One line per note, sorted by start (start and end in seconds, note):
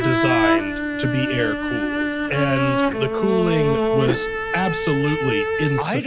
0.00 0.58 E4
0.58 2.32 D4
2.33 2.92 C#4
2.92 4.08 A3
4.12 5.82 A4